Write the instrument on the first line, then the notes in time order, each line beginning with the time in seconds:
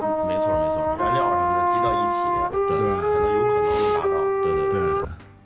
trombone
0.00 D#4
0.98 F4
2.52 G4
3.01 G#4
4.01 G4